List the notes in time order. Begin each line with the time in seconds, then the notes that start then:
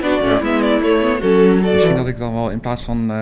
0.00 B3 D4 F#4 D5
0.20 A3 C#4
0.39 G#3 B3 E4 E5
0.61 D5
0.81 A3 C#5
1.01 B3
1.19 F#3 C#4 F#4 A4
1.61 F#4 A4 D5
1.81 E3